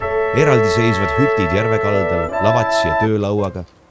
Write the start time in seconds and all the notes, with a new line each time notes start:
0.00 A3 A4 C#5 E5
1.91 B3 D5
2.27 C#4 E4 E5 A5